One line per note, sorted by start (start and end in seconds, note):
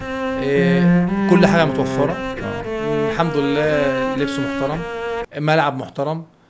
0.00 0.52 C4
0.56 1.08 F3
1.08 1.58 G3
1.58 2.10 C3
2.11 2.37 C4
2.39 2.64 A#3
2.64 3.16 A3
3.16 3.68 A#3
3.68 4.18 C4
4.18 4.71 C#4
4.75 5.25 A#3